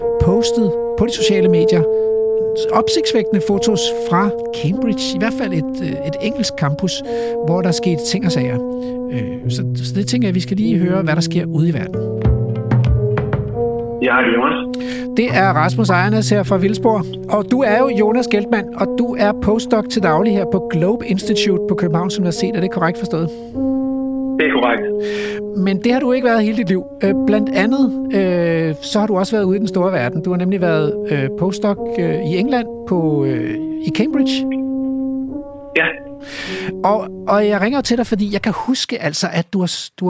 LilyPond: \new Staff \with { instrumentName = "tuba" } { \time 4/4 \tempo 4 = 51 ais4 a2 ais4 | c'4 cis'4 ais4 b4 | b,4 e4 fis4 gis8 ais8 | b4 b,4 fis4 ais4 |
b4 ais4 gis4 ais4 | c'4 gis4 cis'4 c'4 | cis'4 fis4 gis4 ais4 | dis'4 c'4 cis'4 fis4 | }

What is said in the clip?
postet på de sociale medier opsigtsvægtende fotos fra Cambridge, i hvert fald et, øh, et engelsk campus, hvor der skete ting og sager. Øh, så, så det tænker jeg, at vi skal lige høre, hvad der sker ude i verden. Ja, det Jonas. Det er Rasmus Ejernes her fra Vildsborg. Og du er jo Jonas Geltmann, og du er postdoc til daglig her på Globe Institute på Københavns Universitet. Er det korrekt forstået? Det er korrekt. Men det har du ikke været hele dit liv. Øh, blandt andet, øh, så har du også været ude i den store verden. Du har nemlig været øh, postdoc øh, i England på øh, i Cambridge. Ja. Og, og jeg ringer til dig, fordi jeg kan huske altså, at du har, du